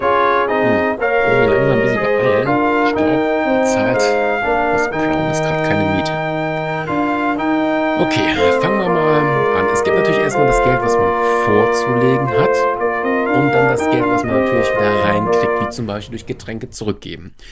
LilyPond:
<<
  \new Staff \with { instrumentName = "trumpet" } { \time 4/4 \tempo 4 = 122 cis''4 dis''4 f''4 dis''4~ | dis''4 f''4 g''2 | f''2 g''2~ | g''2 f''4 g''4~ |
g''4 f''8 dis''8 d''2 | dis''4 f''4 d''2~ | d''4 c''4 d''8 dis''8 f''4 | g''8 f''8 dis''2 d''4 | }
  \new Staff \with { instrumentName = "horn" } { \time 4/4 gis'2 cis''2 | c''4 ais'2 c''4~ | c''4 ais'2.~ | ais'1~ |
ais'4 c''4 ais'2~ | ais'4 c''4 ais'2~ | ais'4 c''4 ais'2~ | ais'4 c''2 ais'4 | }
  \new Staff \with { instrumentName = "trombone" } { \time 4/4 f'4 dis'4 ais'2 | gis'8 g'8 f'4 dis'2~ | dis'4 d'4 dis'2~ | dis'2 f'4 dis'4~ |
dis'4 c'4 f'2 | g'4 f'2.~ | f'2.~ f'8 d'8 | dis'8 f'8 g'4 f'2 | }
  \new Staff \with { instrumentName = "tuba" } { \time 4/4 cis'4 c'4 ais8 gis8 g4 | gis4 d'4 dis'4 c'4 | gis4 ais4 dis2~ | dis2 d'4 dis'4~ |
dis'4 a4 ais4 gis4 | g4 a4 ais2~ | ais4 a4 ais8 c'8 d'8 ais8 | dis'8 d'8 c'8 ais8 gis8 f8 ais4 | }
>>